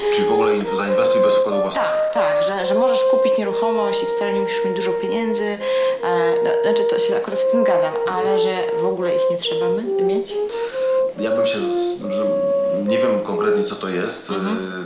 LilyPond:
\new Staff \with { instrumentName = "horn" } { \time 4/4 \tempo 4 = 140 gis'4. ais'8 c''4. d''8 | dis''4 d''4 c''2 | ais'1~ | ais'4 c''4 ais'2~ |
ais'4 c''4. ais'8 a'4 | ais'4 c''4 ais'4 g'4 | gis'8 ais'8 c''4 cis''4 f'4 | cis''2 c''4 gis'4 | }